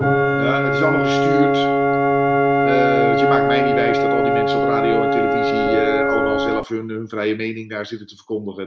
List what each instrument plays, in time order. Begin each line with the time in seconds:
0.00 tuba C#3, trombone C#4, horn G#4, trumpet F5
5.64 tuba C#4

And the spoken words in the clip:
Ja, het is allemaal gestuurd. Want je maakt mij niet wijs dat al die mensen op radio en televisie eh, allemaal zelf hun, hun vrije mening daar zitten te verkondigen.